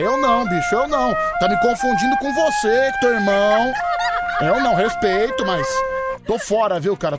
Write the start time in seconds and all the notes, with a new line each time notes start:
0.00 C5
0.44 F5
0.88 D#5
1.32 F5
1.78 G5
2.23 G#5
2.65 G5
3.76 F5
5.28 C5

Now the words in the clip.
Eu não, bicho, eu não. Tá me confundindo com você, com teu irmão. Eu não, respeito, mas. Tô fora, viu, cara?